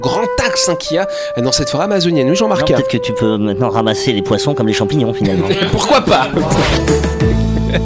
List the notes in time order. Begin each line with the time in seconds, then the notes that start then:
0.00 B4
0.39 C5
0.85 D5
2.10 C5
2.94 B4
3.40 G4